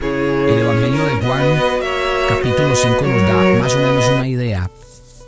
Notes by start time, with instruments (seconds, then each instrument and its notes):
0.01 cello C#3, viola E4, violin G#4 C#5
0.61 cello C#4
0.91 violin A#4
1.20 cello B3, viola F#4, violin B4 D#5
1.80 cello A#3, violin C#5 E5
2.42 cello B3, violin B4 D#5
3.03 cello F#3, violin A#4 C#5
3.62 cello B3, violin B4 D#5